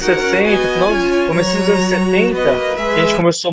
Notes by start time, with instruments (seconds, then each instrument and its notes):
0.00 cello D#4, viola F#4, violin A#4 F#5
0.21 cello C#4
0.43 cello B3, violin D#5 G#5
0.86 cello C#4, viola F4, violin C#5
1.31 cello F#3, viola F#4, violin A#5
2.31 cello B3, violin B4 D#5
2.55 cello A#3
2.77 cello G#3, viola G#4, violin E5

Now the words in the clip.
60, final, comecei nos anos 70, que a gente começou